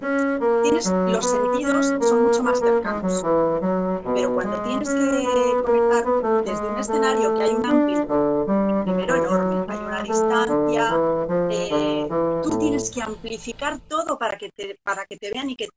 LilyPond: \new Staff \with { instrumentName = "bassoon" } { \time 4/4 \tempo 4 = 149 cis'4 ais4 fis4 b4 | cis'4 ais4 b8 ais8 gis8 fis8 | e4 fis4 b,4 gis4 | cis'4 b4 ais4 b8 a8 |
gis4 a2 d'4 | d4 g4 fis8 e8 fis4 | gis4 a4 d4 e4 | f4 d4 e4 a,4 | }